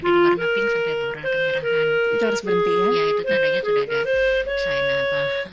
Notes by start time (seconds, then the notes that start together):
0.02 F4
0.36 A#4
1.23 C5
1.62 A#4
2.44 G#4
3.24 C5
3.63 G#4
3.87 A#4
4.05 C5
4.46 C#5